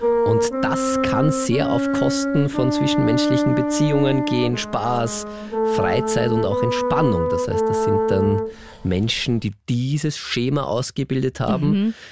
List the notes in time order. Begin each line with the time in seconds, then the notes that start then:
0.00 A#3
0.50 C4
1.49 C#4
2.52 D4
4.51 G#3
5.50 A3
6.47 B3
7.48 A3